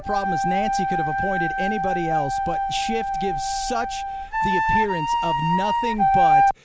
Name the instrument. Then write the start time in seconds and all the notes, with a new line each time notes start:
flute
0.00 G5
4.31 A5
4.87 A#5
5.98 G5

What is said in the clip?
problem is Nancy could have appointed anybody else, but Schiff gives such the appearance of nothing but